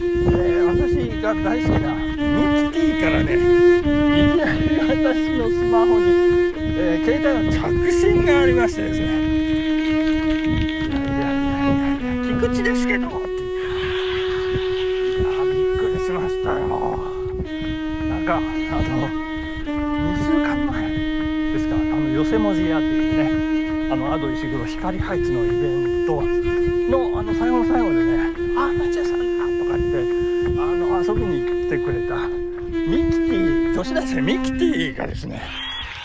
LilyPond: \new Staff \with { instrumentName = "viola" } { \time 4/4 \tempo 4 = 55 f'4 dis'4 d'8 dis'8 f'8 d'8 | dis'4 f'4 dis'4 f'4 | dis'2 cis'4 b4 | fis'1 |
dis'2 d'4 dis'4~ | dis'2. f'4~ | f'4 e'4 f'2~ | f'2 e'4 c'4 | }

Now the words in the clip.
えー、私が大好きなミキティからねいきなり私のスマホに、えー、携帯の着信がありましてですね。いやいやいやいやいや菊池ですけどって言って。いやびっくりしましたよ。なんかあの 2週間前 ですかあの寄せ文字屋っていうねあの、アド石黒光ハイツのイベント。の、あの、最後の最後でね、あ、町屋さんだとか言って、あの、遊びに来てくれた、ミキティ、女子大生ミキティがですね、